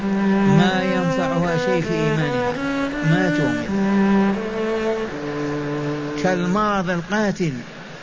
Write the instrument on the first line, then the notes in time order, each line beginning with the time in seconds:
cello
0.00 G3
0.69 C4
1.45 B3
1.84 A3
2.19 B3
2.55 C#4
2.91 D4
3.67 G3
4.34 A3
5.11 D3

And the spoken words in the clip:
ما ينفعها شيء في إيمانها. ما تؤمن. كالمرض القاتل